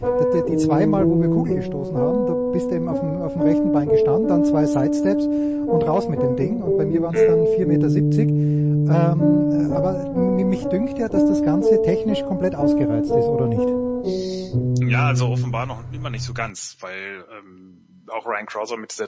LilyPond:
\new Staff \with { instrumentName = "tuba" } { \time 4/4 \tempo 4 = 124 b4 dis4 e4 fis4 | b2 cis'4 d'4 | a8. d'2. ais16~ | ais8. b8 fis8 g8 e8 a4 d16~ |
d2. d'4 | cis'4 b4 cis'4 d'4 | a4 cis'4 d'4 ais4 | b4 fis4 b,2 | }